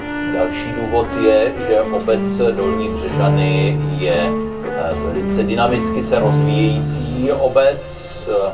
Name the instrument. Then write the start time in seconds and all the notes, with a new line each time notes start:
double bass
0.00 D4
1.05 C#4
1.55 B3
1.82 A3
2.06 G3
2.59 A3
3.11 D3
4.12 A3
4.68 B3
4.90 A3
5.17 G3
5.71 A3
6.20 D3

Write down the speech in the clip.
Další důvod je, že obec Dolní Břežany je eh, velice dynamicky se rozvíjející obec s